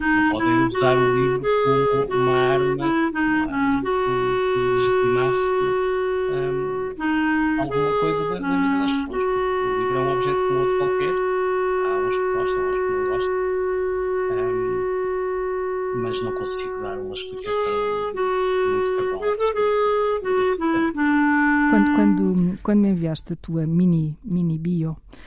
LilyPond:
\new Staff \with { instrumentName = "clarinet" } { \time 4/4 \tempo 4 = 86 dis'8 e'8 fis'4 gis'4 fis'4 | e'8 dis'8 cis'8 fis'2~ fis'8~ | fis'2 dis'4 gis'4 | cis'4 fis'2.~ |
fis'1~ | fis'1~ | fis'4 gis'4 fis'4. gis'16 a'16 | gis'4 fis'8 e'8 d'2 | }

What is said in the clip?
não podem usar o livro como uma arma que te legitimasse um, alguma coisa da, da, vida das pessoas, porque o livro é um objeto como outro qualquer. Há uns que gostam, há uns que não gostam. Um, mas não consigo dar uma explicação muito cabal sobre, sobre esse tema. Quando, quando, quando me enviaste a tua mini, mini bio,